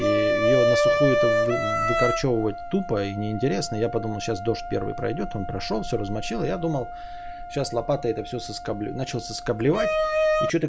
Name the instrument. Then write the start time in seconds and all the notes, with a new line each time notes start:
violin
0.00 D5
1.49 E5
2.22 F5
9.75 D#5